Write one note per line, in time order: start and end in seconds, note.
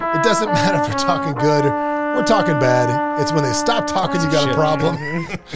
0.00 0.46 E4
0.46 0.90 D4
0.90 1.36 C#4
1.37 4.02 D4
4.05 4.97 C#4